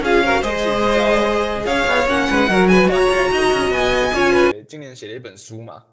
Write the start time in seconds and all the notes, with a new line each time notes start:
0.00 C#4 F4 G#4 F5
0.24 F#4 A#4
0.40 G#3 G#4 C5 D#5
1.65 C#4 C#5 F5
1.87 B3
2.07 A#3 C#4 F#5
2.29 G#3 B4
2.49 F#3 F#4 A#4
2.67 B4 G#5
2.88 F#4 C#5 A#5
3.09 F4
3.31 D#4 D#5
3.52 C#4
3.70 B3 G#5
4.13 C#4 F4 C#5
4.32 B4